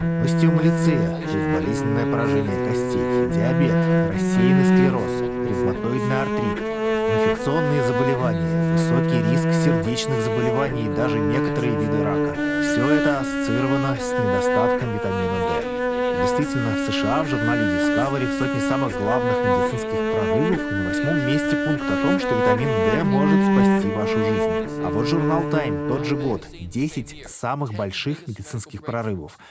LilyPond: \new Staff \with { instrumentName = "cello" } { \time 4/4 \tempo 4 = 73 e4. dis8 cis4 b,4 | e4 fis4 b,4 gis4 | a4 b4 e2 | a4 d2 d'4 |
cis'4 b4 ais4 b4 | cis'4 d'4 cis'4 b4 | a4 d'4. cis'8 b8 a8 | g4 a4 d2 | }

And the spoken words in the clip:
Остеомалиция, то есть болезненное поражение костей, диабет, рассеянный склероз, ревматоидный артрит, инфекционные заболевания, высокий риск сердечных заболеваний и даже некоторые виды рака. Все это ассоциировано с недостатком витамина D. Действительно, в США в журнале Discovery в сотне самых главных медицинских прорывов и на восьмом месте пункт о том, что витамин D может спасти вашу жизнь. А вот журнал Time, тот же год, 10 самых больших медицинских прорывов.